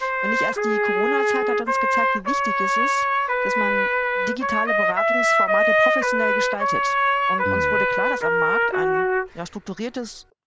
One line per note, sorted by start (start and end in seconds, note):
0.00 0.55 C5
0.56 1.65 G#4
1.66 2.21 C5
2.25 3.28 C#5
3.28 4.37 B4
4.40 4.66 C#5
4.66 4.93 D#5
4.95 5.47 E5
5.47 6.01 D#5
6.01 6.56 B4
6.59 7.39 C#5
7.39 8.21 B4
8.21 8.72 A#4
8.72 9.27 F#4